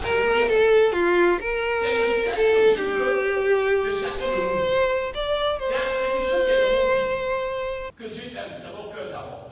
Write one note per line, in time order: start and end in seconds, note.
0.03 0.48 A#4
0.48 0.92 A4
0.92 1.39 F4
1.40 2.33 A#4
2.36 2.77 A4
2.77 4.16 G4
4.19 5.12 C5
5.14 5.59 D5
5.59 7.90 C5